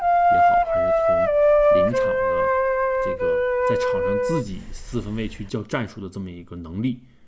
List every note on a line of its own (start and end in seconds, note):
0.00 0.64 F5
0.64 1.26 E5
1.26 1.90 D5
1.92 3.18 C5
3.18 4.45 B4